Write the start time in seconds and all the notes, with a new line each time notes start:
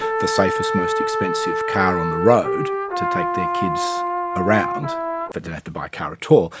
0.00 A4
2.44 G4
2.90 F4
4.82 E4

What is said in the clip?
the safest, most expensive car on the road to take their kids around. If they don't have to buy a car at all.